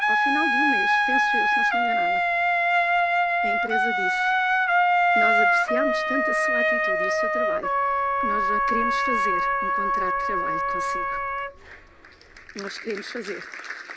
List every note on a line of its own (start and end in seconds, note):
0.00 1.71 G#5
1.71 3.68 F5
3.69 4.67 F#5
4.67 5.66 F5
5.66 7.62 D#5
7.62 11.55 C#5